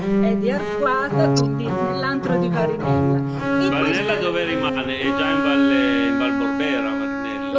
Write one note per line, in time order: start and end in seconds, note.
0.00 0.56 G3
0.57 1.11 G#3
1.11 1.67 C#3
1.69 2.25 F#3
2.26 2.54 F3
2.54 2.82 D#3
2.82 3.38 C#3
3.39 3.95 C#4
3.95 4.46 G#3
4.46 5.02 C4
5.03 7.56 C#4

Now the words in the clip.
è di Arquata, quindi nell'antro di Varinella. E Varinella questa... dove rimane? È già in Valle, in Val Borbera, Varinella.